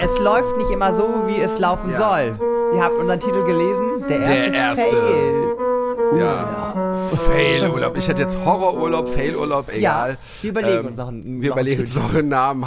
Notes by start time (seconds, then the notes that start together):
0.00 B3
0.84 A3
1.60 G#3
2.38 A#3
3.20 B3
3.99 C#4
4.79 A#3
5.56 B3
5.96 A#3
6.36 G#3
6.73 F#3
7.14 E3
7.94 F#3
8.71 B2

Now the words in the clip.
es läuft nicht immer so, wie es laufen Ja. soll. Ihr habt unseren Titel gelesen, der erste, Der erste. Fail. Ja. Fail-Urlaub. Ich hätte jetzt Horrorurlaub, Fail-Urlaub, egal. Ähm, wir überlegen uns noch einen- Wir noch überlegen uns noch einen Namen.